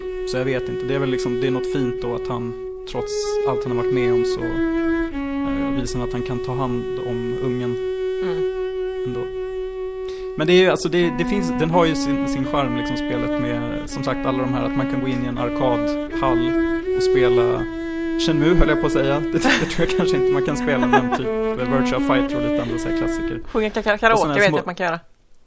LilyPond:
\new Staff \with { instrumentName = "viola" } { \time 4/4 \tempo 4 = 82 fis'1 | gis'4 fis'4 e'4 cis'4 | fis'1~ | fis'2. b4 |
cis'4 d'2 cis'4~ | cis'4 d'4 e'4 fis'4 | e'2. fis'4 | b4 a8 b8 cis'8 d'8 e'4 | }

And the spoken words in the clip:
Så jag vet inte, det är väl liksom, det är något fint då att han trots allt han har varit med om så eh, visar han att han kan ta hand om ungen Mm. ändå. Men det är ju, alltså det, det finns, den har ju sin, sin charm liksom spelet med, som sagt alla de här att man kan gå in i en arkadhall och spela Shenmue höll jag på att säga. Det, det tror jag kanske inte man kan spela, men typ Virtua Fighter och lite andra så här klassiker. Sjunga karaoke vet jag att man kan göra.